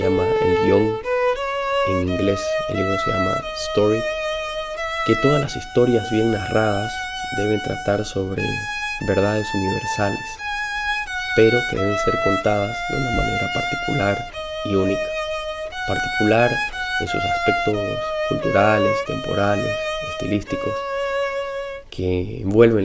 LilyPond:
\new Staff \with { instrumentName = "violin" } { \time 4/4 \tempo 4 = 88 a'4. b'8 cis''4 dis''4 | e''4 dis''2 e''4 | fis''1~ | fis''16 gis''4 a''2 gis''8.~ |
gis''16 fis''4 e''4 f''4.~ f''16~ | f''4 dis''2 fis''4 | gis''8 fis''8 f''4 dis''4 cis''4 | dis''2 cis''2 | }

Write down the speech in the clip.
llama El guion, en inglés el libro se llama Story, que todas las historias bien narradas deben tratar sobre verdades universales, pero que deben ser contadas de una manera particular y única. Particular en sus aspectos culturales, temporales, estilísticos, que envuelven